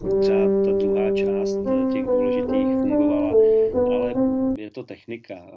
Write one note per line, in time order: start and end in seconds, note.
0.02 1.65 G3
1.65 2.06 C4
2.06 2.47 B3
2.48 2.89 C4
2.89 3.30 D4
3.30 3.71 A3
3.74 4.14 B3
4.14 4.56 C4